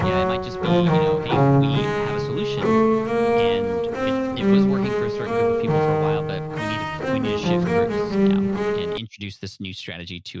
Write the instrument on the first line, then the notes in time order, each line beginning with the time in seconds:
double bass
0.00 F#3
0.66 F3
0.87 D#3
1.34 C#3
1.74 G#3
2.64 A3
3.06 A#3
3.94 C4
4.39 G3
4.83 G#3
5.26 A#3
5.68 D#3
6.57 D#4
7.02 C4
7.23 G#3
7.44 F3
7.66 A#3
7.89 G#3
8.10 G3
8.55 G#3